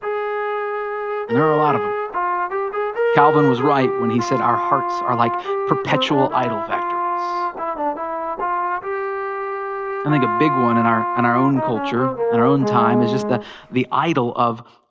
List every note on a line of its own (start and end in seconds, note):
0.02 1.28 G#4
1.28 1.67 A#4
1.67 2.09 G#4
2.13 2.50 F4
2.50 2.71 G4
2.73 2.94 G#4
2.95 3.58 A#4
3.58 3.79 G#4
3.79 4.18 G4
4.18 5.44 F4
5.44 5.86 G4
5.87 6.08 C4
6.11 6.30 D4
6.30 6.70 E4
6.70 7.54 F4
7.57 7.76 E4
7.76 7.96 D4
7.96 8.38 E4
8.40 8.82 F4
8.82 10.08 G4
10.08 11.55 F4
11.56 11.73 D#4
11.73 11.94 C#4
11.97 12.15 C4
12.15 12.57 A#3
12.61 13.45 G#3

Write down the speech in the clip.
And there are a lot of them. Calvin was right when he said our hearts are like perpetual idol factories. I think a big one in our, in our own culture, in our own time, is just the, the idol of